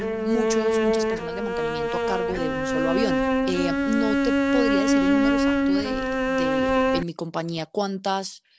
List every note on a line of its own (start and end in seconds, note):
0.00 1.18 A3
1.18 2.35 A#3
2.36 3.53 C4
3.53 5.84 C#4
5.84 7.02 C4